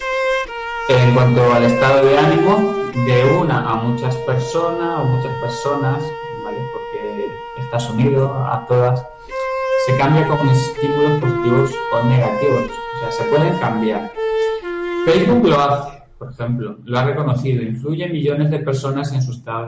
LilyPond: \new Staff \with { instrumentName = "violin" } { \time 4/4 \tempo 4 = 123 c''4 ais'2 c''4 | g'2 c''4 ais'4~ | ais'1~ | ais'1~ |
ais'2. c''4~ | c''8 ais'4. a'4 f'4 | ais'4 c''4 ais'2~ | ais'4 a'4 f'2 | }